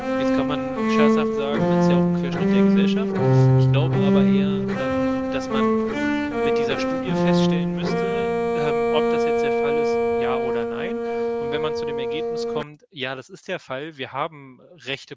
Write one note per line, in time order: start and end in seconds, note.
0.00 0.76 C4
0.76 1.55 A3
1.58 2.36 F3
2.38 3.17 G3
3.18 3.93 C3
3.93 4.72 G3
4.74 5.50 C4
5.50 5.90 A3
5.93 6.31 D4
6.31 6.71 A#3
6.72 7.08 C4
7.08 7.87 F3
7.88 12.62 A#3